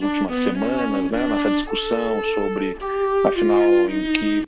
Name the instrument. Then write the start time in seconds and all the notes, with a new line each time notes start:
viola
0.01 D4
0.29 B3
0.55 C#4
1.14 D4
1.66 A4
2.80 G4
3.35 F4
3.88 D#4